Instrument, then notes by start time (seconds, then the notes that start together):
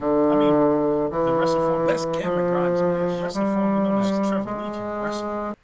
bassoon
0.00 D3
1.10 E3
2.22 F3
3.33 G3
4.44 G#3